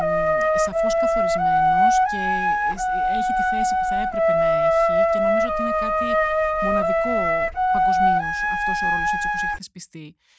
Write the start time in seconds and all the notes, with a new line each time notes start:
0.00 D#5
0.71 E5
1.38 F#5
2.05 G#5
2.76 F#5
4.12 E5
5.47 D#5
6.81 E5
7.54 F#5
8.19 G#5